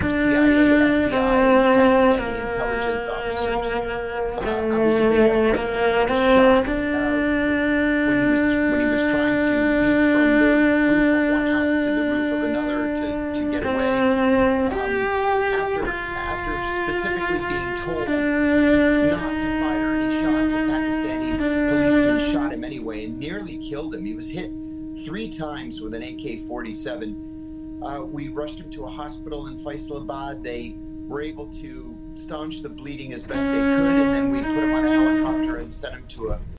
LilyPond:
\new Staff \with { instrumentName = "cello" } { \time 4/4 \tempo 4 = 54 d'4 c'4 ais2 | a4 ais8 c'8 d'2~ | d'1~ | d'16 c'4 g'4 f'4.~ f'16~ |
f'16 d'4 dis'2 d'8.~ | d'16 dis'2.~ dis'8.~ | dis'1~ | dis'2 cis'4 dis'4 | }